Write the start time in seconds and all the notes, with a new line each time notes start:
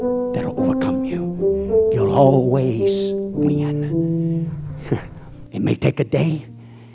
0.00 B3
0.57 C4
1.10 F3
1.40 G3
1.69 A3
1.97 G3
2.23 F#3
2.78 G3
3.34 D3
3.89 E3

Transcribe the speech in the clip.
that'll overcome you. You'll always win. it may take a day,